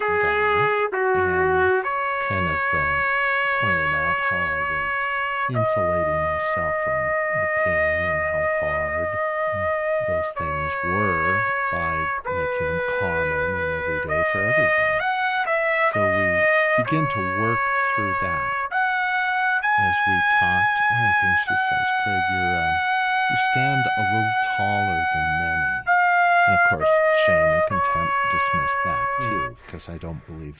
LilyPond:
\new Staff \with { instrumentName = "trumpet" } { \time 4/4 \tempo 4 = 65 gis'4 fis'4 cis''2~ | cis''2 dis''2~ | dis''2.~ dis''16 cis''8.~ | cis''4~ cis''16 b'2 dis''8.~ |
dis''16 fis''8 e''8 dis''4 cis''4.~ cis''16~ | cis''16 fis''4 gis''2 fis''8.~ | fis''1 | f''4 dis''4 cis''2 | }